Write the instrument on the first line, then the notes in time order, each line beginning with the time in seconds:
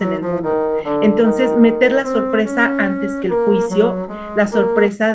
bassoon
0.00 F#3
0.21 F3
0.42 D#3
0.83 D3
1.21 D#3
2.02 C4
2.43 C#4
3.28 A#3
3.69 F#3
4.07 G#3
4.51 A#3